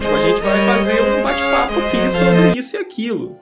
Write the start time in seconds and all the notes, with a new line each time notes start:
0.00 G#3 G#4 C5 D#5
0.41 G3 A#4 C#5
0.84 G#3 G#4 C5
1.25 C#5 F5
1.31 C#4
1.68 G#3 C5 D#5
1.92 F#3
2.12 F3 A4 F5
2.33 D#5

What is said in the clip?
Tipo, a gente vai fazer um bate-papo aqui sobre isso e aquilo.